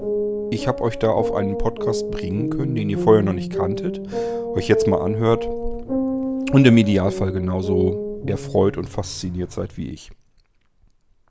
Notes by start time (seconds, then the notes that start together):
0.00 G#3
0.57 C#4
1.17 A#3
1.76 G#3
2.34 D#3
2.93 F3
3.52 G3
4.12 A#3
4.70 A3
5.26 A#3
5.88 C4
6.46 C#4
7.03 F#3
7.62 G#3
8.23 C#3